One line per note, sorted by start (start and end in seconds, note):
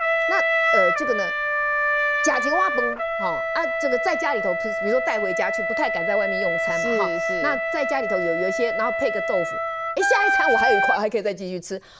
0.00 0.95 E5
0.95 2.95 D5
2.98 9.98 E5
9.99 10.97 G5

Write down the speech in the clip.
那呃，这个呢，假金蛙崩哈啊，这个在家里头，比比如说带回家去，不太敢在外面用餐嘛哈。是是。那在家里头有有一些，然后配个豆腐。哎，下一餐我还有一块，还可以再继续吃，